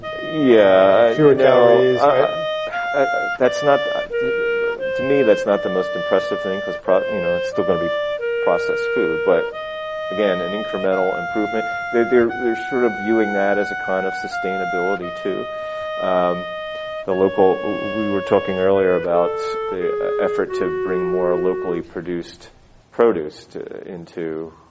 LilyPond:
\new Staff \with { instrumentName = "clarinet" } { \time 4/4 \tempo 4 = 88 dis''2 d''4 dis''4 | f''4 d''4 ais'4 c''4 | d''2 c''4 d''4 | ais'2 dis''2 |
f''2 fis''2~ | fis''4 f''4 dis''2~ | dis''4 cis''2~ cis''8 b'8 | a'4 gis'4 fis'2 | }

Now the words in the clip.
Yeah. Fewer you know, calories. Right? I, that's not to me. That's not the most impressive thing because you know it's still going to be processed food, but again, an incremental improvement. They're, they're, they're sort of viewing that as a kind of sustainability too. Um, the local, we were talking earlier about the effort to bring more locally produced produce to, into